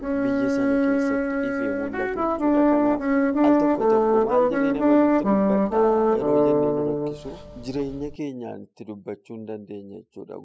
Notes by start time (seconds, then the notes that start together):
0.00 C#4
1.92 F#4
2.15 E4
2.39 D4
2.98 C#4
3.33 D4
3.78 A3
4.27 B3
4.50 C#4
4.79 D4
5.23 G3
5.69 A3
6.18 D3